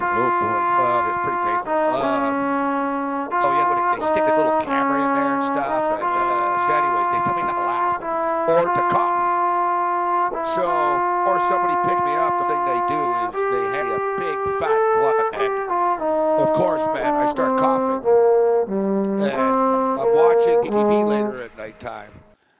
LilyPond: \new Staff \with { instrumentName = "trombone" } { \time 4/4 \tempo 4 = 90 f'2~ f'8 dis'8 cis'4~ | cis'4 f'4 dis'4 cis'4~ | cis'8 dis'8 f'2. | e'4 f'2~ f'8 e'8 |
f'1 | g'2 a'4 g'8 f'8 | dis'4. d'8 c'4 ais4 | g4 c'4 ais4 gis4 | }